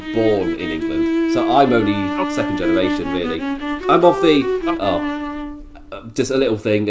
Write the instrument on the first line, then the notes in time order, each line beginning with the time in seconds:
viola
0.00 D#4
0.40 E4
0.59 D#4
0.79 E4
1.63 D4
2.62 E4
2.81 D4
3.01 C#4
3.22 B3
3.38 C#4
3.60 D4
3.80 F#4
4.02 G4
4.40 F#4
4.61 E4
4.81 D4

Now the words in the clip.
born in England, so I'm only second generation really. I'm of the oh. uh, Just a little thing.